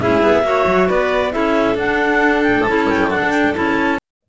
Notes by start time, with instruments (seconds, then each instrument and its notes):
0.00 cello C#4, clarinet E4 E5, violin G#4
0.22 cello B3
0.43 cello A#3, clarinet F#4, violin C#5
0.66 cello F#3
0.87 cello B3, violin B4, clarinet D5
1.31 cello C#4, clarinet E4 E5, violin A4
1.74 cello D4, clarinet D4 F#5
2.42 clarinet G5
2.62 cello C#4, clarinet E4 A5
2.89 clarinet G5
3.10 cello D4, clarinet D4 F#5
3.30 clarinet G5
3.53 cello C#4, clarinet E4 A5